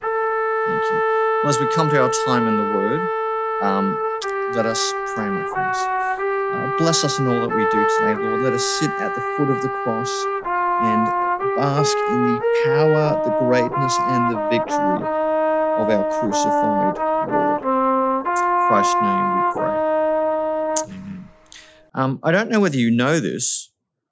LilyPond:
\new Staff \with { instrumentName = "trombone" } { \time 4/4 \tempo 4 = 92 a'1~ | a'2~ a'8 g'4.~ | g'8 fis'4 g'2 a'8~ | a'8 g'2.~ g'8 |
f'4. g'8 gis'4 ais'4 | dis'4 f'4 dis'8 d'8 dis'4~ | dis'4 d'4 dis'8 d'8 c'4 | f'2 dis'2 | }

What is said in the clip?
Thank you. Well, as we come to our time in the word, um, let us pray, my friends. Uh, bless us in all that we do today, Lord. Let us sit at the foot of the cross and bask in the power, the greatness, and the victory of our crucified Lord. In Christ's name we pray. Amen. Um, I don't know whether you know this,